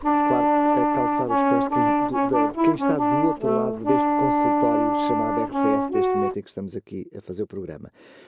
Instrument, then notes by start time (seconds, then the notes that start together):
saxophone
0.02 D4
1.26 C#4
1.68 D4
2.10 C#4
2.30 D4
2.54 E4
2.75 C#4
2.96 D4
3.37 A3
3.81 D4
5.49 C#4
5.89 F#4